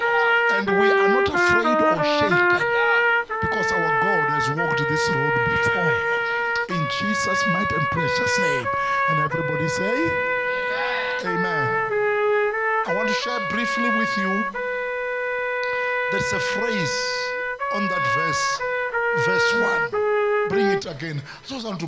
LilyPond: \new Staff \with { instrumentName = "trumpet" } { \time 4/4 \tempo 4 = 92 ais'4 g'4 f'8 dis'8 d'8 f'8 | ais'4 a'2 ais'4~ | ais'2~ ais'16 cis''4.~ cis''16~ | cis''16 b'4 cis''4 b'4.~ b'16~ |
b'4~ b'16 a'4 gis'4 a'8 b'16~ | b'16 cis''2 b'4.~ b'16~ | b'2. cis''4~ | cis''8 b'8 ais'4. gis'4 g'8 | }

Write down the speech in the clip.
And we are not afraid or shaken because our God has walked this road before. In Jesus' mighty and precious name. And everybody say, Amen. Amen. I want to share briefly with you. There's a phrase on that verse, verse 1. Bring it again. I just want to